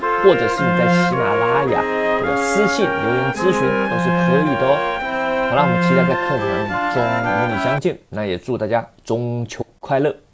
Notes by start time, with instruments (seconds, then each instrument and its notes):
0.00 cello F4, trombone F4, clarinet A4, trumpet C5
0.28 clarinet A#4
0.57 cello F3, clarinet C5, trumpet F5
1.11 cello A#3, clarinet A#4, trumpet C#5
1.64 cello C4, trombone D#4, clarinet G#4, trumpet D#5
2.23 trombone C#4, cello C#4, trumpet F5
2.80 cello A#3, clarinet A#4, trumpet G5
3.34 cello G#3, trombone C4, clarinet G#4, trumpet G#5
3.61 cello G3, clarinet A#4
3.87 cello F3, trombone F4, clarinet C5
4.45 cello A#3, clarinet C#5, trumpet G5
5.01 cello C4, trombone E4, clarinet C5
5.55 cello F3, trombone F4, trumpet F5
6.09 cello F4, trumpet A5
6.38 cello E4, trombone G4
6.68 cello D4, trombone F4, clarinet F5
6.94 cello C4, trombone E4
7.22 cello B3, trombone D4, trumpet G5
7.50 cello C#4, trombone E4, clarinet E5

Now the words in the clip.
或者是你在喜马拉雅这个私信留言咨询都是可以的哦。好了，我们期待在课堂中与你相见，那也祝大家中秋快乐，